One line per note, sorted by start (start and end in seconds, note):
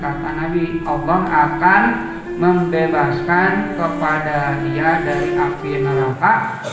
0.00 2.22 E4
2.24 3.34 F4
3.34 4.45 D4
4.46 4.98 E4
4.98 5.54 F4
5.59 6.13 G4